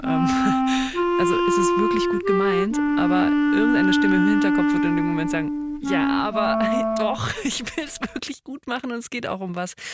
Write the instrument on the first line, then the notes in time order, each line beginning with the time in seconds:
clarinet
0.00 C4
0.93 F4
2.22 G4
2.70 D4
5.81 C#4
6.29 A3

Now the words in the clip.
Ähm, also ist es wirklich gut gemeint, aber irgendeine Stimme im Hinterkopf wird in dem Moment sagen, ja, aber doch, ich will es wirklich gut machen und es geht auch um was.